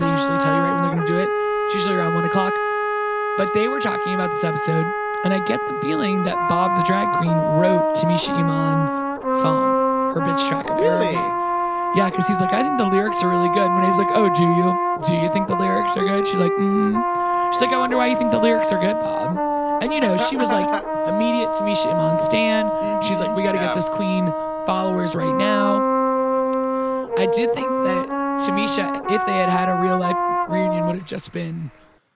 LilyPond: \new Staff \with { instrumentName = "trombone" } { \time 4/4 \tempo 4 = 62 cis'4 gis'2.~ | gis'2~ gis'8 f'4 dis'8~ | dis'8 cis'4 c'4 cis'8 dis'8 f'8~ | f'8 fis'4 f'2 dis'8 |
f'8 g'4 f'4 dis'4. | d'8 dis'8 d'8 dis'2~ dis'8~ | dis'2 c'2 | ais8 c'8 cis'4 fis'4 f'8 dis'8 | }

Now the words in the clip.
They usually tell you right when they're going to do it. It's usually around one o'clock. But they were talking about this episode, and I get the feeling that Bob the Drag Queen wrote Tamisha Iman's song, her bitch track of Really? Arrogant. Yeah, because he's like, I think the lyrics are really good. And Monet's like, Oh, do you? Do you think the lyrics are good? She's like, mm. She's like, I wonder why you think the lyrics are good, Bob. And you know, she was like immediate Tamisha Iman stan. She's like, we got to Yeah. get this queen followers right now. I did think that Tamisha, if they had had a real life reunion, would have just been